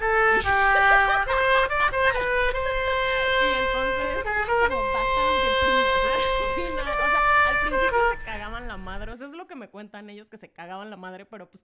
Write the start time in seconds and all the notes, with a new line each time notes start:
0.00 A4
0.43 G4
1.26 C5
1.69 D5
1.92 C5
2.13 B4
2.53 C5
4.25 G#4
4.47 A#4
4.69 C5
6.85 D5
7.71 C5
7.91 A#4